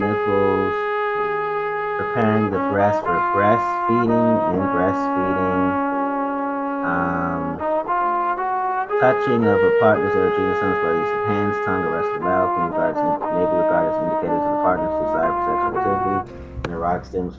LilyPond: \new Staff \with { instrumentName = "trombone" } { \time 4/4 \tempo 4 = 118 gis'1~ | gis'4 cis'8 dis'8 f'2 | dis'4 cis'2.~ | cis'2. dis'8 f'8~ |
f'8 fis'4 gis'4 ais'4 gis'8~ | gis'1 | f'4 dis'8 d'8 dis'2 | d'4 dis'4 f'4 fis'4 | }